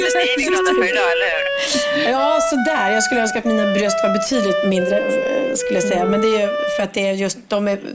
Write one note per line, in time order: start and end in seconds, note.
0.00 0.42 B4
0.45 0.87 F#4
0.87 1.30 B4
1.31 1.71 C#5
1.71 2.14 D5
2.16 2.54 E5
2.54 3.40 F#5
3.44 3.85 D5
3.85 4.27 E5
4.31 4.73 D5
4.73 5.57 C5
5.57 5.98 B4
5.98 6.41 A4
6.41 6.83 D5